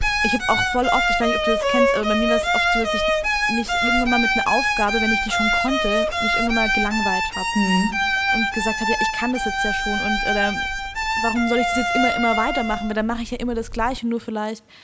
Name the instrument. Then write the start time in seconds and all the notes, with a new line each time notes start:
violin
0.01 G#5
0.39 F#5
0.83 F5
1.21 D#5
1.61 C#5
2.03 D#5
2.43 F5
2.83 D#5
3.23 G#5
3.68 F5
4.05 G5
4.46 G#5
4.88 G5
5.29 F5
5.68 D#5
6.11 F5
6.49 G5
6.90 A5
7.32 A#5
7.92 G5
8.51 A5
9.34 G5
10.95 A5
11.35 F5